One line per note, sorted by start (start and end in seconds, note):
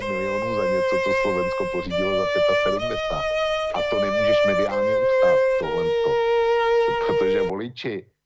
0.00 1.87 C5
1.90 2.79 D5
2.79 3.72 D#5
3.75 4.69 D5
4.70 5.62 C5
5.62 7.50 A#4